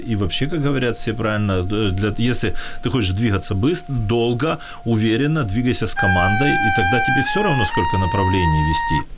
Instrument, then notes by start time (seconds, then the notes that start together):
trumpet
0.00 F5
5.95 G5
7.25 G#5
7.70 A#5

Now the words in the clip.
И вообще, как говорят все правильно, д- для, если ты хочешь двигаться быстро, долго, уверенно, двигайся с командой, и тогда тебе все равно, сколько направлений вести.